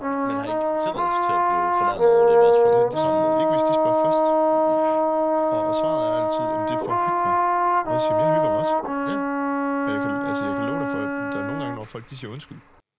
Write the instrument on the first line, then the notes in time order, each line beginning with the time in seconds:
trombone
0.00 C#4
0.46 D#4
0.97 F4
1.95 A#3
2.92 D#4
6.89 F4
7.85 D#4
8.85 C#4